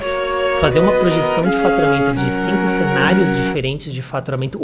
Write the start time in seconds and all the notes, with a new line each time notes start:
0.00 A#3 F#4 C#5
0.71 B3 B4 D#5
1.09 A#4
1.41 C#4 G#4 F5
2.15 F#3 A#4 F#5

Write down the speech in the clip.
fazer uma projeção de faturamento de cinco cenários diferentes de faturamento.